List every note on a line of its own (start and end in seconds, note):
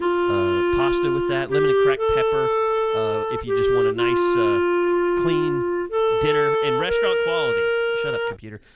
0.00 1.48 F4
1.48 1.96 G4
1.96 3.44 A4
3.46 3.94 G4
3.94 5.89 F4
5.89 6.86 A4
6.86 8.33 A#4